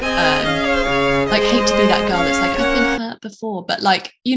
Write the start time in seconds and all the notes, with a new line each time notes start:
0.00 C4 G#4 D#5 G#5
0.43 C#4 F5
0.65 C#5
0.74 C5
0.83 C#3 C#5
1.26 G#3 C5 D#5
2.11 C#4 C#5 F5
2.56 A#3 C#4 F#5